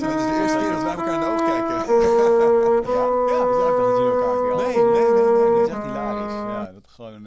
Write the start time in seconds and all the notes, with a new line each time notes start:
0.00 D#4
0.97 E4
1.87 A#3
2.84 B3
4.73 A#3
5.71 G#3